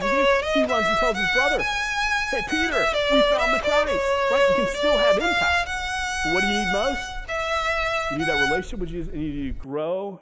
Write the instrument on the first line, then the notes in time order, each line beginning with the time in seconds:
violin
0.00 C#5
0.42 D#5
0.69 E5
1.14 F#5
1.58 G#5
2.48 F#5
2.72 E5
2.94 D5
3.38 E5
3.63 D5
3.86 C#5
4.74 D5
5.20 F5
5.65 F#5
7.28 E5
8.18 F#5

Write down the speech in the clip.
he do? He runs and tells his brother, Hey, Peter, we found the Christ, right? You can still have impact. But what do you need most? You need that relationship with Jesus, and you need to grow,